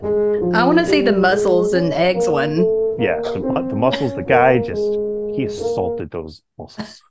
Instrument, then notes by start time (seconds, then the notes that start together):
tuba
0.02 G#3
0.41 F3
0.86 G3
1.30 G#3
1.72 C#4
2.14 A#3
2.55 A3
2.98 A#3
3.43 C4
3.84 C#4
4.28 A#3
4.70 G#3
5.59 A#3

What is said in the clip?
I want to see the muscles and eggs one. Yeah, the the muscles. The guy just he assaulted those muscles.